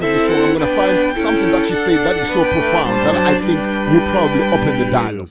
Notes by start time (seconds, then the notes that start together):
0.00 C4 E4 A4 E5
0.28 F#5
0.56 B3 D4 B4 G5
1.15 C#4 E4 A4
1.68 D4 F#5
2.27 B3 B4
2.42 G5
2.55 A3
2.84 G3 C5 A5
3.11 F#3
3.40 G3 B4 G5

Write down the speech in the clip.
of the song. I'm gonna find something that she said that is so profound that Yes, I yes. think will probably open the dialogue.